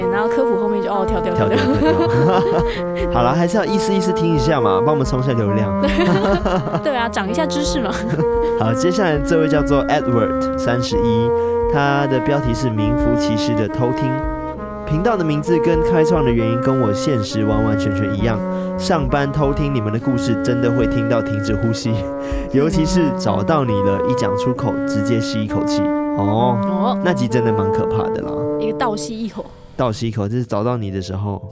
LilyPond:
\new Staff \with { instrumentName = "bassoon" } { \time 4/4 \tempo 4 = 66 ais4 a4 ais4 f4 | a4 ais8 gis8 g4 gis4 | f4 ais8 c'8 cis'4 c'4 | ais4 dis'4 d'4 dis'4 |
gis4 ais4 c'4 cis'4 | fis4 gis4 cis'2 | cis4 fis4 b4 cis'4 | d'4 g4 a4 d4 | }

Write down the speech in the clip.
对，然后科普后面就哦跳掉跳掉跳好了，还是要意思意思听一下嘛，帮我们冲一下流量。对啊，长一下知识嘛。好，接下来这位叫做 Edward 三十一，他的标题是名副其实的偷听。频道的名字跟开创的原因跟我现实完完全全一样。上班偷听你们的故事，真的会听到停止呼吸，尤其是找到你了，一讲出口直接吸一口气。哦哦，那集真的蛮可怕的啦。一个倒吸一口，倒吸一口，就是找到你的时候。